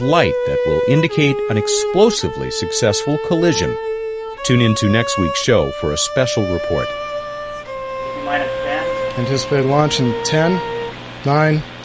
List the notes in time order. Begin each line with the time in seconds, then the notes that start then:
0.00 B4
1.09 G#4
2.19 A4
4.37 C#5
5.46 D5
7.66 C5
9.83 A#4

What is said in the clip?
light that will indicate an explosively successful collision. Tune in to next week's show for a special report. Minus 10. Anticipated launch in 10, 9,